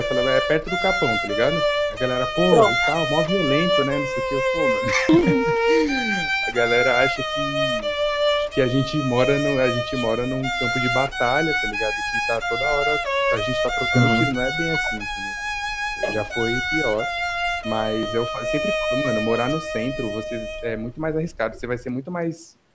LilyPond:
\new Staff \with { instrumentName = "violin" } { \time 4/4 \tempo 4 = 92 d''4 f''4 d''4 dis''4 | f''8 dis''8 d''4 c''2 | ais'4 g''4 f''4 dis''4 | d''4 dis''2. |
f''4 fis''4 gis''4 f''4 | cis''8 dis''8 f''4 fis''4 gis''4~ | gis''4 fis''4 f''4 dis''4~ | dis''1 | }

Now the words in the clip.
Eu falei, é perto do Capão, tá ligado? A galera, pô, e tal, mó violento, né? Não sei o que. Eu, pô, mano. a galera acha que, que a gente mora no, a gente mora num campo de batalha, tá ligado? Que tá toda hora a gente tá trocando uhum. tiro, não é bem assim, entendeu? Já foi pior. Mas eu sempre falo, mano, morar no centro, você é muito mais arriscado, você vai ser muito mais